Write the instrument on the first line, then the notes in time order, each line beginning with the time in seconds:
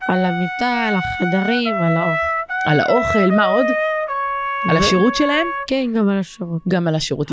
trumpet
0.00 F#5
1.64 E5
2.48 F#5
2.88 E5
3.29 D#5
4.08 C#5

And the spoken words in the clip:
על המיטה, על החדרים, על האוכל. על האוכל, מה עוד? על ו- השירות שלהם? כן, גם על השירות. גם על השירות.